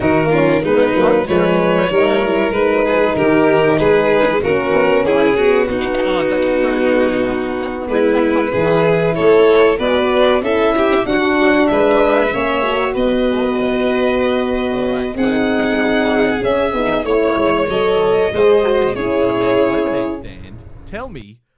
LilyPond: <<
  \new Staff \with { instrumentName = "violin" } { \time 4/4 \tempo 4 = 95 ais'4 b'4 cis''2 | b'4 ais'4 b'4 ais'4 | gis'4 fis'2.~ | fis'8 b'2 cis''4 d''8~ |
d''8 e''4 fis''4 e''4.~ | e''8 dis''2.~ dis''8 | fis''2 e''4 cis''4 | dis''2 cis''2 | }
  \new Staff \with { instrumentName = "violin" } { \time 4/4 fis'8 f'8 dis'4 b'4 ais'4~ | ais'8 gis'8 g'4 gis'4 fis'4 | e'8 fis'8 dis'2.~ | dis'8 e'4 gis'4 a'4 b'8~ |
b'8 a'8 g'8 fis'4 b'4 cis''8~ | cis''8 b'2.~ b'8 | gis'2. cis''4~ | cis''4 c''4 gis'2 | }
  \new Staff \with { instrumentName = "horn" } { \time 4/4 dis'8 cis'8 b8 ais8 gis4 dis'8 e'8 | dis'2. cis'4~ | cis'8 b2.~ b8~ | b4. e'2 fis'8~ |
fis'8 e'4 d'2 cis'8 | fis'1 | dis'2 cis'8 dis'8 e'4 | a'4 gis'8 fis'8 e'2 | }
  \new Staff \with { instrumentName = "tuba" } { \time 4/4 dis4 gis8 fis8 f4 g4 | gis4 dis4 gis4 ais8 b8 | cis'4 b2.~ | b8 gis4 e4 a4 b8~ |
b8 cis'4 d'4 gis4 ais8~ | ais8 b2.~ b8 | c'2 cis'8 b8 a8 gis8 | fis4 gis4 cis'2 | }
>>